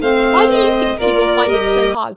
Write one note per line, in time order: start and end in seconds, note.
0.00 0.98 A3
0.00 0.98 C4
0.00 0.96 C5
0.00 0.49 F5
0.50 0.99 D#5
0.96 1.46 A#3
0.96 1.48 F4
0.96 1.94 A#4
0.96 1.48 D5
1.46 1.95 G3
1.46 1.95 G4
1.46 1.95 D#5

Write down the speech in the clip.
why do you think people find it so hard